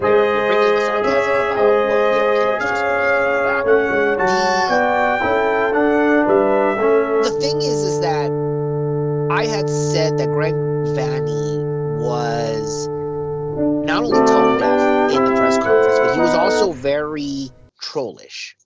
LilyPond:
<<
  \new Staff \with { instrumentName = "trumpet" } { \time 4/4 \tempo 4 = 115 dis''2 e''4 dis''4~ | dis''4 f''2 fis''4 | a''4 g''2 fis''4 | e''2 fis''2~ |
fis''1~ | fis''1~ | fis''2. d''4 | g''4 e''4 fis''2 | }
  \new Staff \with { instrumentName = "horn" } { \time 4/4 c''2 cis''4 c''4~ | c''4 cis''2.~ | cis''4 d''4 a'2 | b'4 a'2.~ |
a'1~ | a'1~ | a'2. fis'4 | g'2 c''4 b'8 a'8 | }
  \new Staff \with { instrumentName = "trombone" } { \time 4/4 gis'1~ | gis'2. cis'4 | fis'2 e'4 d'4~ | d'4 cis'4 d'2~ |
d'1~ | d'1~ | d'2. a4 | d'4 e'2 dis'4 | }
  \new Staff \with { instrumentName = "tuba" } { \time 4/4 gis2 cis'4 gis4~ | gis4 cis'2 a8 gis8 | fis4 b4 cis'4 d'4 | g4 a4 d2~ |
d1~ | d1~ | d2 d'4 c'4 | b4 c'4 a4 b4 | }
>>